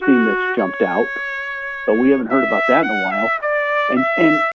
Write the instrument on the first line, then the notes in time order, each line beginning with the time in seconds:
trumpet
0.01 F#4
0.57 C#5
2.29 E5
2.82 F#5
3.11 E5
3.41 D5
3.96 E5